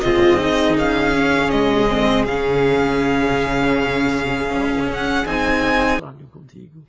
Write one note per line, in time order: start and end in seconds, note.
0.00 0.77 C4
0.00 0.40 F4
0.00 6.00 G#4
0.00 0.75 D#5
0.40 1.14 D#4
0.77 1.52 C#4
0.77 1.50 F5
1.14 1.88 C#4
1.50 2.26 G#3
1.50 2.25 D#5
1.88 2.26 C4
2.25 4.50 C#3
2.25 5.26 C#4
2.25 4.88 F5
4.50 5.25 C#4
4.93 5.26 F#5
5.25 6.00 C4
5.25 6.00 D#4
5.25 6.00 G#5